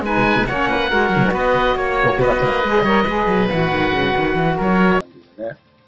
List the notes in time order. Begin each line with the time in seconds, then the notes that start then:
0.00 G#3 D#4 B4 G#5
0.46 A#3 C#4 C#5 F#5
0.69 B4
0.89 G#3 F#4 A#4
1.09 F#3
1.31 B3 B4 D#5
1.75 A#3 C#5
2.19 B3 B4 D#5
2.42 A#3
2.64 G#3 G#4
2.82 G3 A#4 C#5
3.03 G#3 G#4 B4
3.26 F#3
3.49 E3 F#4 F#5
3.71 D#3
3.92 C#3
4.16 D#3
4.35 E3
4.56 F#3 A#4 C#5